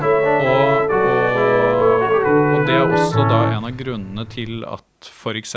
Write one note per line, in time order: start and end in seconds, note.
0.00 0.44 A3
0.00 0.23 E4
0.00 0.44 C#5
0.00 0.88 E5
0.24 0.44 D4
0.44 0.89 C#4
0.44 0.89 E4
0.44 1.34 A4
0.88 1.33 F#3
0.88 1.35 F#4
0.88 1.77 D5
1.33 1.77 G#3
1.33 1.99 E4
1.33 2.02 B4
1.79 2.23 A3
1.79 2.23 C#5
1.99 2.11 F#4
1.99 2.68 A4
2.12 2.20 G4
2.20 2.67 D3
2.20 2.65 F#4
2.20 3.10 B4
2.65 3.12 E3
2.65 2.87 E4
2.65 3.12 G#4
2.90 3.12 D4
3.10 3.56 A2
3.10 3.57 C#4
3.10 3.58 E4
3.10 3.55 A4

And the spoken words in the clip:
Og, og, og det er også da en av grunnene til at f.eks.